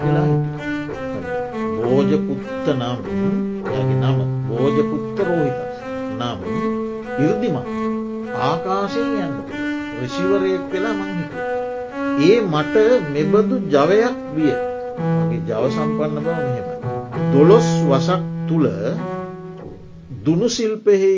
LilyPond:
\new Staff \with { instrumentName = "double bass" } { \time 4/4 \tempo 4 = 98 d4 d'8 c'8 b8 a8 g4 | c'4 g4 c4. a8~ | a8 b4 c'4 a4 b8~ | b8 a4 b4 cis'4 d'8~ |
d'8 cis'4 d'4 b4 cis'8~ | cis'8 d'4 g4 c'4 b8~ | b8 e4 a4 b4 b,8 | e2. fis4 | }